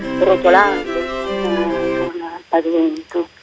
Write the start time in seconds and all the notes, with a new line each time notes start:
0.00 C3 C4 E4 C5
0.43 A3 A4 F5
0.63 B3 D4
0.83 C4 E4 G4 E5
0.97 F4
1.07 G4 C5
1.26 G3 D5
1.47 F4 B4
1.67 C3 E4 G4 C5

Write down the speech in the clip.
rotolando su un, su un pavimento.